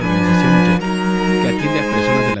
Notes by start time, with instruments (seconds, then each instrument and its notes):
0.00 cello F3, viola D4, violin B4 G#5
0.78 cello F#3, viola D#4, violin A#4 A#5
1.59 cello G#3, violin C5 G#5